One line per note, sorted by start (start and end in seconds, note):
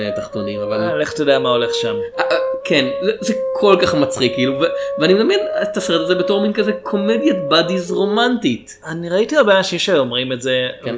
0.00 0.26 D#5
0.29 0.52 C#5
0.52 1.04 C5
1.08 2.12 A#4
2.12 2.59 C5
2.59 3.12 C#5
3.17 4.20 C5
4.20 5.24 C#5
5.26 5.75 D#5
5.75 6.53 C#5
6.55 6.81 C5
6.82 7.60 C#5
7.61 7.85 C5
7.85 8.37 G#4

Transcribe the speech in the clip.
אה, תחתונים אבל אה, לך תדע מה הולך שם. אה, כן זה, כל כך מצחיק כאילו ואני מדמיין את הסרט הזה בתור מין כזה קומדיית buddies רומנטית. אני ראיתי הרבה אנשים שאומרים את זה, כן.